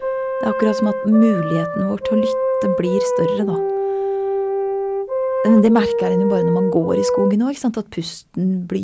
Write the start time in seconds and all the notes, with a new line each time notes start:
0.00 C5
1.11 D5
2.01 C5
2.83 B4
3.38 G4
5.08 C5
5.66 A#4
6.80 B4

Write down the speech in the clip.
Det er akkurat som at muligheten vår til å lytte blir større, da. Men det merker en jo bare når man går i skogen òg, at pusten blir